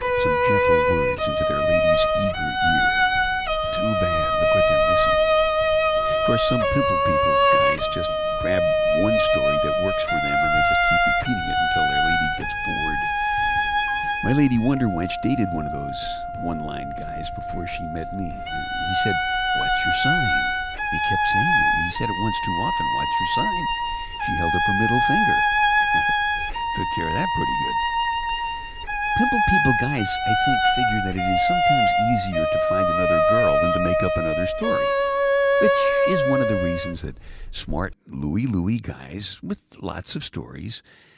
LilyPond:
\new Staff \with { instrumentName = "violin" } { \time 4/4 \tempo 4 = 52 b'4 dis''4 fis''4 dis''4~ | dis''4.~ dis''16 cis''4 dis''4~ dis''16~ | dis''8. f''4 fis''4 gis''4~ gis''16~ | gis''8. f''2.~ f''16 |
fis''2 gis''4 ais''4~ | ais''4 gis''2 ais''4~ | ais''4 gis''4 fis''4 f''4 | dis''2 cis''2 | }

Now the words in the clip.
some gentle words into their lady's eager ear. Too bad, look what they're missing. Of course, some pimple people guys just grab one story that works for them and they just keep repeating it until their lady gets bored. My lady Wonder Wench dated one of those one line guys before she met me. He said, What's your sign? He kept saying it. He said it once too often. What's your sign? She held up her middle finger. Took care of that pretty good. Pimple people guys, I think, figure that it is sometimes easier to find another girl than to make up another story. Which is one of the reasons that smart Louie Louie guys with lots of stories